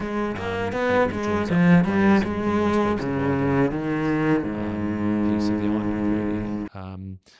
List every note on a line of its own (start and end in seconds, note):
0.00 0.36 G#3
0.37 0.72 A#3
0.72 1.09 B3
1.11 1.48 G#3
1.49 1.84 F3
1.84 2.21 G3
2.24 2.98 G#3
3.00 3.71 C#3
3.71 4.43 D#3
4.43 6.66 G#2